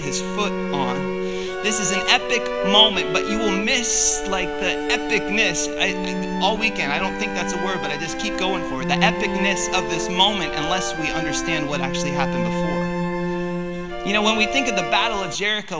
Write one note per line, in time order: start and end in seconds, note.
0.00 1.46 F#3
0.00 2.52 F#4
0.00 1.45 A#4
0.00 1.45 C#5
1.45 2.19 A#3
1.45 2.18 C#5
1.45 2.16 F#5
2.16 2.92 B3
2.16 2.93 B4
2.16 2.89 D5
2.56 2.92 G4
2.92 3.65 C#4
2.92 3.28 F#4
2.92 6.55 A4
2.92 3.65 E5
3.28 3.64 E4
3.67 5.86 D4
3.67 8.05 D4
3.67 5.85 F#5
5.85 6.58 F#3
5.85 6.55 A5
6.55 8.04 G3
6.55 8.01 B4
6.55 8.75 G5
8.04 8.78 C4
8.04 8.78 E4
8.04 10.23 C5
8.78 9.14 F3
8.78 10.97 F4
8.78 10.24 A5
9.14 9.50 G3
9.50 10.23 A3
10.24 10.97 A#3
10.24 10.96 D5
10.24 11.71 G5
10.96 11.70 C4
10.96 11.70 E4
10.96 13.89 C5
11.70 13.89 F3
11.70 15.35 F4
11.70 13.89 A5
13.89 15.35 A#3
13.89 15.35 D5
13.89 15.35 F5